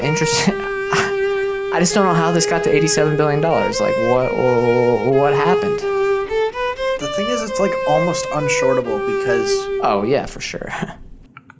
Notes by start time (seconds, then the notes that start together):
0.00 A#4
0.47 G4
1.88 G#4
3.49 A#4
3.72 C5
4.21 A#4
5.11 G#4
5.81 G4
6.29 A4
6.52 B4
6.76 C5
7.00 D5
7.47 C5
8.38 B4
8.84 G4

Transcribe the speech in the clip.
interest. I just don't know how this got to $87 billion. Like, what, what happened? The thing is, it's like almost unshortable because Oh, yeah, for sure.